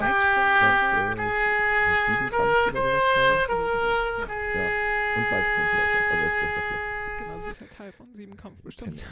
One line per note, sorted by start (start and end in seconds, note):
0.00 1.15 G4
1.17 2.32 G#4
2.32 2.70 A#4
2.74 3.48 C5
3.48 4.25 A#4
4.28 7.54 G#4